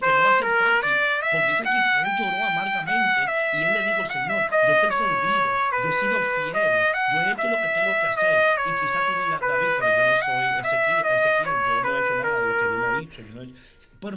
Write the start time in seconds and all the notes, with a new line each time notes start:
0.01 C5
0.42 A#4
0.82 D5
1.21 E5
1.64 F#5
2.04 G5
2.86 F#5
3.27 E5
4.09 F#5
4.28 E5
4.51 D#5
4.90 C#5
5.71 B4
6.53 D#5
6.93 F#5
7.37 E5
8.16 D#5
8.57 C#5
9.41 B4
9.80 D#5
10.21 F#5
10.63 E5
11.03 D#5
11.45 C#5
11.83 B4
12.23 A#4